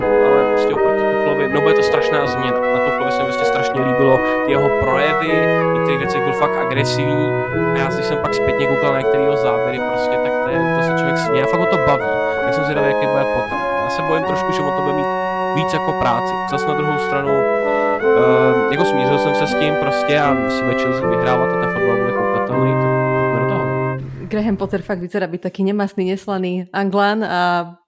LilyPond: <<
  \new Staff \with { instrumentName = "trumpet" } { \time 4/4 \tempo 4 = 80 gis'4 dis''2~ dis''8 e''8 | fis''4 dis''4 e''4 dis''8 cis''8~ | cis''4 b'2 e''4 | fis''2 gis''8 fis''8 e''4 |
fis''4 gis''2 ais''4~ | ais''2 fis''4 e''4 | fis''4 g''2 e''4 | d''2 c''2 | }
  \new Staff \with { instrumentName = "horn" } { \time 4/4 dis'4 ais'4 b'2 | cis''4 b'4. ais'8 b'4 | ais'4 fis'4 gis'8 a'8 b'4 | cis''4 b'2 cis''8 c''8 |
cis''4 c''4 cis''2~ | cis''2 a'4 b'4 | a'4 b'4 d''4 c''4~ | c''4 b'4 g'2 | }
  \new Staff \with { instrumentName = "trombone" } { \time 4/4 b4 dis'4 gis'4 fis'4~ | fis'2 e'8 fis'8 gis'4 | fis'8 e'8 dis'4 e'2~ | e'4 dis'4 e'2 |
dis'8 cis'8 dis'4 f'4 fis'4~ | fis'2. e'8 d'8 | c'4 d'4 g'2 | a'4 g'8 f'8 dis'2 | }
  \new Staff \with { instrumentName = "tuba" } { \time 4/4 gis4 g4 gis8 ais8 b4~ | b8 ais8 b8 dis'8 gis8 fis8 e4 | fis4 b,4 e8 fis8 gis4 | a4 b4 e4 a4~ |
a4 gis4 cis'4 fis4~ | fis2. gis4 | a4 g4 b4 c'4 | f4 g4 c2 | }
>>